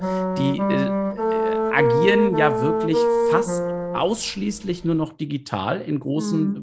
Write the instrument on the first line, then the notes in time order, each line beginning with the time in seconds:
bassoon
0.00 F#3
0.56 G3
1.16 A3
1.75 A#3
2.31 A3
2.91 A#3
3.45 F3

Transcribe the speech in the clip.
äh, die äh, agieren ja wirklich fast ausschließlich nur noch digital in großen mhm.